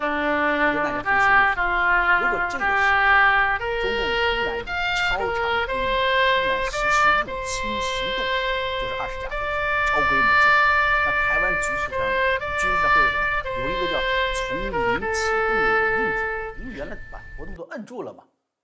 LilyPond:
\new Staff \with { instrumentName = "oboe" } { \time 4/4 \tempo 4 = 116 d'2 g'4 f'4~ | f'4 g'2 ais'4~ | ais'4 f''4 ais'4 c''4~ | c''4 d''4 c''2~ |
c''2 d''2~ | d''2. c''4 | d''2 c''2~ | c''8 ais'8 a'2. | }